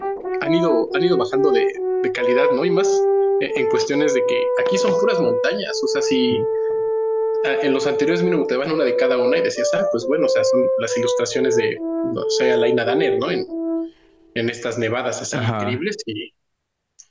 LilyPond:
\new Staff \with { instrumentName = "horn" } { \time 4/4 \tempo 4 = 138 g'8 fis'8 e'4 fis'4 g'4 | fis'4 b'4 g'2 | a'4 b'2.~ | b'4 a'2.~ |
a'1 | b'2 d''4 c''4~ | c''4 b'4 a'4 e'4 | a'4. g'4 fis'8 e'4 | }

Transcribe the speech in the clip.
han ido, han ido bajando de, calidad, ¿no? Y más eh, en cuestiones de que aquí son puras montañas, o sea, si en los anteriores minutos te van una de cada una y decías, ah, pues bueno, o sea, son las ilustraciones de, no sé, Laina Danner, ¿no? En, en estas nevadas así increíbles y